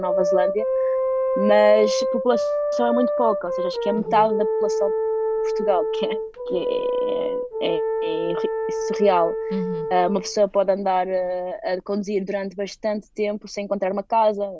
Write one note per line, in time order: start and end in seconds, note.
0.00 0.56 D5
0.56 2.29 C5
2.29 3.44 D5
3.45 3.73 C5
3.73 4.02 A#4
4.04 6.35 A4
6.36 7.51 B4
7.51 10.40 A4